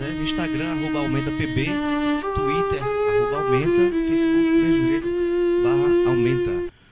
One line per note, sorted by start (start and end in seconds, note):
0.00 1.66 D#4
1.66 2.22 D4
2.22 2.77 G4
2.81 3.34 G#4
3.34 3.62 G4
3.64 3.91 F4
3.91 5.02 E4
5.02 6.68 F4